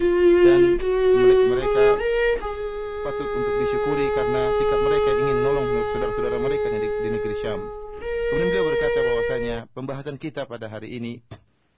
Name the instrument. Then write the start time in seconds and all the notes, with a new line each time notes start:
viola
0.00 F4
0.80 F#4
1.61 G#4
1.99 A#4
2.40 G#4
8.01 A#4